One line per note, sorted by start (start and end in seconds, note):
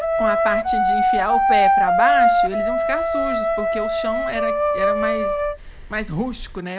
0.00 0.62 E5
0.62 1.24 F#5
1.27 1.86 G5
1.86 2.48 F5
2.51 4.34 E5
4.34 5.57 D5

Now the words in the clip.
com a parte de enfiar o pé para baixo, eles iam ficar sujos, porque o chão era, era mais, mais rústico, né?